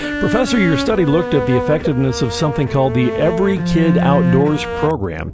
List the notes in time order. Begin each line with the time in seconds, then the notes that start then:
0.00 D4
0.44 C#4
0.90 B3
1.81 A#3
2.67 A3
3.57 F3
4.48 A#3